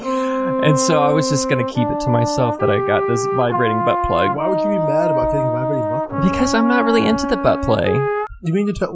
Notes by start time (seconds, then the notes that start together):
0.00 C4
1.74 D4
2.59 G4
3.50 F4
4.36 D#4
6.09 C#4
7.84 G#4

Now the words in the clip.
And so I was just going to keep it to myself that I got this vibrating butt plug Why would you be mad about getting a vibrating butt plug? because I'm not really into the butt play. you mean to tell?